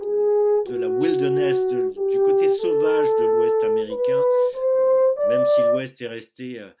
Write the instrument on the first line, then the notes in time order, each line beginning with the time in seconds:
horn
0.00 G#4
0.65 F#4
1.96 G4
2.58 A4
3.88 B4
4.53 C5
5.16 D5